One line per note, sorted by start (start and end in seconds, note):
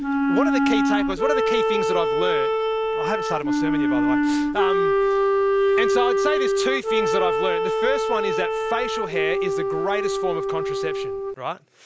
0.00 1.13 C#4
1.16 3.42 A4
3.42 4.54 D4
4.54 6.81 G4
6.82 9.09 A4
9.09 11.34 G4